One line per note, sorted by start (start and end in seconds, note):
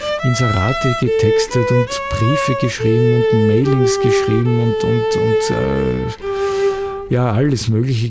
0.00 0.19 D5
0.19 1.04 E5
1.04 1.47 A4
1.49 1.87 B4
1.87 2.73 C#5
2.78 3.63 A4
3.63 4.45 G4
4.45 6.16 A4
6.21 7.06 G4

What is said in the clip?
Inserate getextet und Briefe geschrieben und Mailings geschrieben und, und, und äh, ja, alles Mögliche